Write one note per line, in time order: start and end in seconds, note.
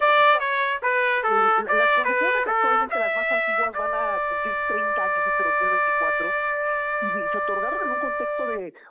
0.00 0.39 D5
0.39 0.80 C#5
0.82 1.23 B4
1.23 1.64 A4
1.68 2.04 D5
2.04 2.45 B4
2.46 2.87 A4
2.90 3.72 E5
3.73 8.62 D5